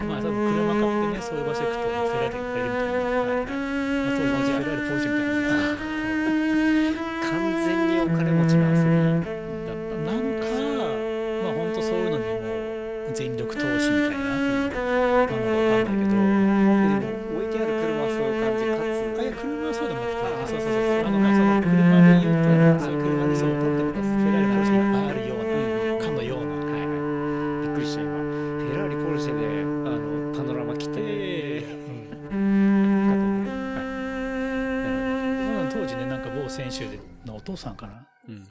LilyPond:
\new Staff \with { instrumentName = "cello" } { \time 4/4 \tempo 4 = 52 gis4 ais4 b4 cis'4 | d'4 dis'4 e'4 e4 | a2.~ a8. d'16~ | d'16 cis'8 b8 a8 g4 a4~ a16~ |
a8. ais4 a8 g8 f8 e8 d16~ | d8. g4 a4 d4~ d16~ | d1 | g4 c'2. | }